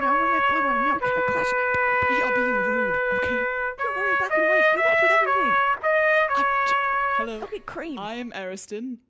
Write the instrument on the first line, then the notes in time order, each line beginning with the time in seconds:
trumpet
0.00 C#5
1.00 B4
3.77 C#5
4.29 D#5
4.76 E5
5.26 C#5
5.82 D#5
6.28 C#5